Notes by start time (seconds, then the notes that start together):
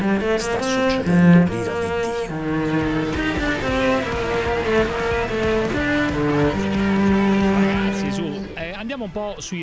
0.00 G3
0.20 A3
0.40 A#3
0.59 C4
1.05 F3
1.47 A#3
2.29 D#3
3.15 D#4
3.38 D4
3.61 C4
4.03 A#3
4.65 A3
4.85 A#3
5.28 A3
5.72 D4
6.12 D3
6.53 G3